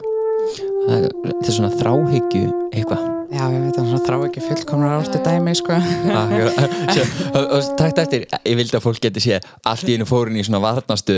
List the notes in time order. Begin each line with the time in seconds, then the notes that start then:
0.00 A4
0.58 G4
1.12 F4
2.72 E4
3.28 F4
4.36 E4
4.65 D4
4.93 C4
5.48 F4
7.12 C#4